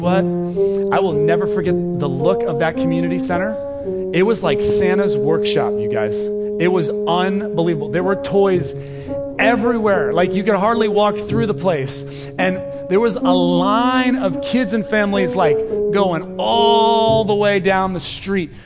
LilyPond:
\new Staff \with { instrumentName = "tuba" } { \time 4/4 \tempo 4 = 109 f4 g4 gis4 f4 | ais4 c'4 cis'4 fis4 | gis1~ | gis2~ gis8 cis'4 cis8~ |
cis8 cis'8 c'8 ais8 gis8 fis4 gis8~ | gis8 cis2 cis'4. | c'2 cis'4. b8 | a8 gis8 fis4 gis4 cis4 | }